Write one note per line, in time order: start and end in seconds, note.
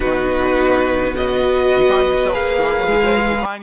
0.00 2.31 B3
0.00 1.14 D#4
0.00 1.15 F#4
0.00 1.15 B4
1.14 2.29 F#4
1.14 3.46 B4
1.14 2.31 D#5
2.31 2.87 A#3
2.31 3.46 G#4
2.31 3.46 F5
2.87 3.44 G#3